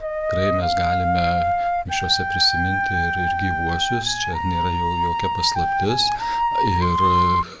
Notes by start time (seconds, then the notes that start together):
0.00 D#5
0.60 F5
1.88 G5
4.04 G#5
4.33 A#5
5.54 G5
5.87 G#5
6.19 A#5
6.80 C6